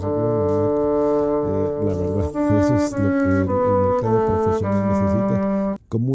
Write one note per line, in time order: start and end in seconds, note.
0.00 2.31 D3
2.32 2.90 D4
2.90 3.46 C#4
3.46 4.02 B3
4.02 4.59 A3
4.62 5.76 G3